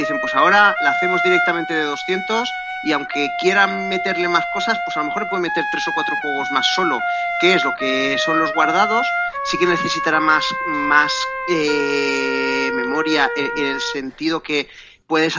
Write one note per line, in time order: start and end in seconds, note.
0.00 0.75 D#5
0.75 1.52 F5
1.52 3.08 F#5
3.10 5.44 F5
5.45 6.21 G#5
6.21 6.98 F#5
6.98 7.76 F5
7.79 8.53 D#5
8.53 9.31 F5
9.32 10.10 C#5
10.12 11.66 C5
11.66 14.00 A#4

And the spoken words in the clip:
dicen, pues ahora la hacemos directamente de 200 y aunque quieran meterle más cosas, pues a lo mejor le pueden meter tres o cuatro juegos más solo, que es lo que son los guardados, sí que necesitará más, más eh, memoria en, el sentido que puedes